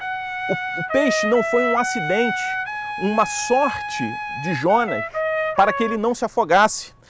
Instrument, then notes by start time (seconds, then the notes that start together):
trumpet
0.00 F#5
0.89 D#5
1.34 E5
1.76 F#5
2.65 G#5
4.68 F#5
4.87 E5
5.13 D#5
5.55 C#5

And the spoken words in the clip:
O, o peixe não foi um acidente, uma sorte de Jonas para que ele não se afogasse.